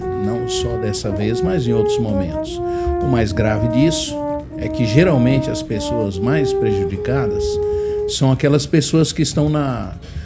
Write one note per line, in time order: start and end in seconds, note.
0.00 1.01 F#4
1.02 1.10 F4
1.10 1.20 D#4
1.23 1.63 F#4
1.63 2.04 G#4
2.05 2.25 C#4
2.25 2.46 D#4
2.46 3.26 F4
3.26 4.05 D#4
4.05 4.46 D4
4.49 5.69 D#4
5.69 6.10 D4
6.11 6.92 G4
6.94 8.15 G#4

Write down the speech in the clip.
não só dessa vez, mas em outros momentos. O mais grave disso é que geralmente as pessoas mais prejudicadas são aquelas pessoas que estão na,